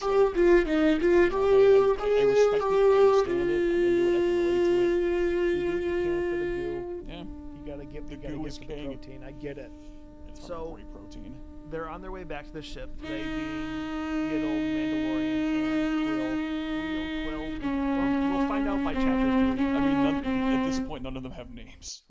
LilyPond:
\new Staff \with { instrumentName = "viola" } { \time 4/4 \tempo 4 = 92 g'8 f'8 dis'8 f'8 g'4 gis'4 | g'4 f'2.~ | f'2~ f'8. d'4~ d'16~ | d'1~ |
d'1 | dis'1~ | dis'2. cis'4~ | cis'4 c'4 cis'4 c'4 | }